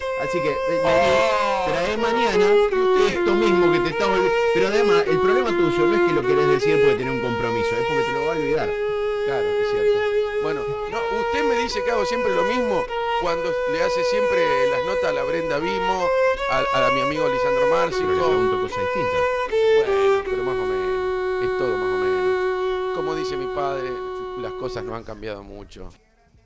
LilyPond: \new Staff \with { instrumentName = "violin" } { \time 4/4 \tempo 4 = 77 c''2~ c''8 ais'8 gis'8 fis'8 | f'4 ais'4 gis'8 fis'8 f'4 | fis'8 gis'8 ais'2 gis'4~ | gis'2 ais'4 b'4~ |
b'8 ais'8 b'2. | ais'8 c''8 cis''4 b'4 fis'4 | b'4 a'8 g'8 fis'2~ | fis'1 | }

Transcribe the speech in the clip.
Así que, eh, Oh, trae mañana y usted- esto mismo que te estás olvidando. Pero además, el problema tuyo no es que lo querés decir porque tenés un compromiso, es porque te lo va a olvidar. Claro, es cierto. Bueno, no, usted me dice que hago siempre lo mismo cuando le hace siempre las notas a la Brenda Vimo, a, a mi amigo Lisandro Márcico. Pero le pregunto cosas distintas. Bueno, pero más o menos. Es todo más o menos. Como dice mi padre, las cosas no han cambiado mucho.